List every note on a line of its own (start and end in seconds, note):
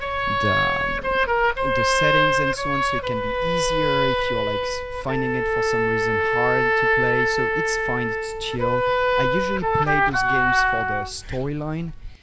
0.00 1.01 C#5
1.02 1.27 C5
1.27 1.52 A#4
1.56 2.56 C5
2.56 3.02 C#5
3.02 5.04 B4
5.07 8.59 A4
8.59 9.59 B4
9.62 9.85 A4
9.85 10.11 G4
10.12 11.13 F#4